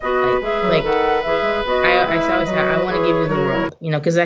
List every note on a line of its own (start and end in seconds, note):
0.00 0.41 B3
0.00 0.42 F#4
0.00 3.30 B4
0.00 0.40 D#5
0.41 0.61 G#3
0.41 0.82 G#4
0.41 0.84 E5
0.61 0.82 F#3
0.82 1.24 D#3
0.82 1.23 A4
0.82 1.23 F#5
1.23 1.42 E3
1.23 1.65 G#4
1.23 1.64 E5
1.42 1.62 G#3
1.65 2.03 B3
1.65 2.05 F#4
1.65 2.06 D#5
2.03 2.44 G#3
2.03 2.47 E4
2.03 2.45 E5
2.45 2.87 F#3
2.45 2.87 F#4
2.45 2.86 D#5
2.87 3.27 E3
2.87 3.28 G#4
2.87 3.69 C#5
3.27 3.68 F#3
3.27 3.50 F#4
3.27 3.69 A#4
3.51 3.69 E4